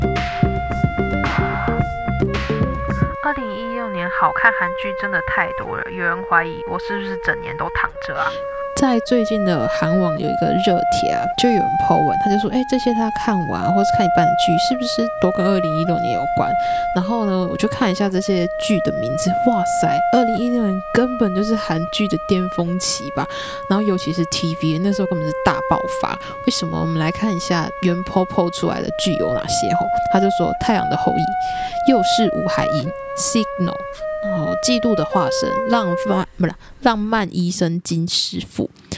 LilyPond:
\new Staff \with { instrumentName = "flute" } { \time 4/4 \tempo 4 = 53 f''2 cis''4 c''4~ | c''4 ais'2 cis''4 | dis''4 f''4 g''4 gis''4 | f''4 dis''4 f''4 cis''4 |
dis''4 f''4 dis''2 | cis''2 c''4 cis''4~ | cis''4. dis''8 f''4 fis''4 | f''8 dis''8 cis''4 dis''4 c''4 | }